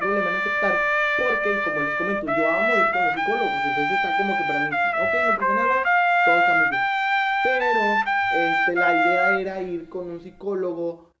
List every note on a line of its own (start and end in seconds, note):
0.00 2.24 D5
2.27 2.92 E5
2.92 3.15 F5
3.16 4.71 G5
4.71 4.92 F5
4.92 5.37 E5
5.40 5.84 C5
5.84 6.71 F5
6.71 7.60 G5
7.60 8.05 A5
8.05 8.73 G5
8.75 9.42 F5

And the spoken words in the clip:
problema en aceptar porque, como les comento, yo amo ir con los psicólogos. Entonces está como que para mí, ok, no pasa nada, todo está muy bien. Pero este, la idea era ir con un psicólogo